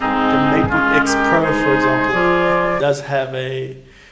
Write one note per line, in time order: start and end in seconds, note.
0.00 0.70 G#2
0.00 0.69 C4
0.00 0.68 D#4
0.00 1.04 G#4
0.69 2.11 G#3
0.69 1.40 C#4
0.69 1.04 F4
1.05 1.40 G4
1.05 1.41 A#4
1.40 2.11 D#4
1.40 2.81 G#4
1.40 2.11 C5
2.11 2.81 F3
2.11 2.81 F4
2.11 2.81 D5